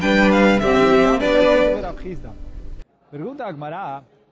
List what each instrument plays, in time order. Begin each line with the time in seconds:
0.00 cello G3, viola D4, violin B4 G5
0.31 violin F5
0.59 cello C4, viola C4, violin G4 E5
1.19 cello B3, viola D4, violin B4 D5